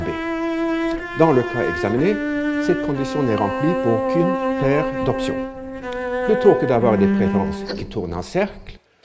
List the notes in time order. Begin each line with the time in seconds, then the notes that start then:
0.00 E4
0.99 F4
1.99 D4
2.95 C4
5.82 B3
6.80 G3